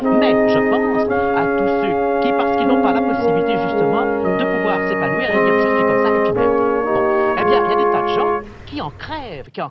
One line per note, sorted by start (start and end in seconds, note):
0.00 1.05 C4
0.00 1.06 D#4
0.00 3.16 G#4
0.00 1.09 D#5
1.06 5.27 C#4
1.06 2.64 C#4
1.06 4.23 F5
2.64 3.17 C4
3.18 3.70 A#3
3.18 5.28 A#4
3.70 4.23 G#3
4.23 5.26 F#3
4.23 6.34 D#5
5.26 6.31 G#3
5.26 6.85 G#4
5.32 6.33 C4
6.33 7.40 A#3
6.33 6.85 C#4
6.33 8.46 C#5
6.85 7.37 D#4
6.85 7.36 G4
7.36 8.46 G#3
7.36 8.42 F4
7.36 8.41 G#4